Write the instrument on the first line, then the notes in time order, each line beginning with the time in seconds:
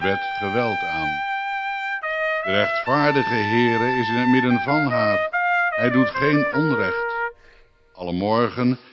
trumpet
0.00 G5
2.02 D#5
2.42 E5
2.85 A5
4.49 G5
4.67 F5
4.89 D#5
5.32 F5
5.71 D#5
5.90 D5
6.13 C5
6.32 D5
6.53 A#4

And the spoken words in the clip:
wet geweld aan. De rechtvaardige Heere is in het midden van haar, hij doet geen onrecht. Alle morgen